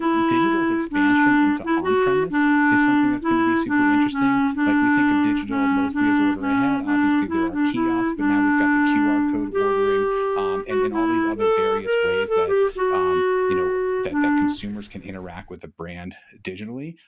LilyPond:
\new Staff \with { instrumentName = "clarinet" } { \time 4/4 \tempo 4 = 132 e'2 d'4. e'8 | fis'4 d'2 e'4 | d'4 cis'4 d'2 | cis'4 d'4 cis'4 d'4 |
e'8 d'8 e'4 d'2~ | d'4 g'2~ g'8 fis'8 | e'4 a'4 ais'4 a'8 g'8 | fis'2. d'4 | }